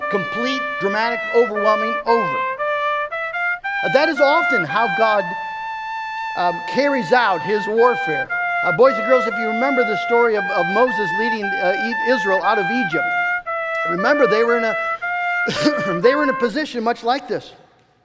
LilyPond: \new Staff \with { instrumentName = "trumpet" } { \time 4/4 \tempo 4 = 116 d''2 e''4 d''4 | c''4 d''4 e''8 f''8 g''4 | f''4 g''4 a''2~ | a''2. g''4 |
f''4 e''4 f''2 | g''4 a''4 g''4 a''4 | g''4 f''4 e''4 d''4 | e''4 f''4 d''4 c''4 | }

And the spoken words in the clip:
complete, dramatic, overwhelming, over. Uh, that is often how God um, carries out his warfare. Uh, boys and girls, if you remember the story of, of Moses leading uh, Israel out of Egypt, remember they were in a they were in a position much like this.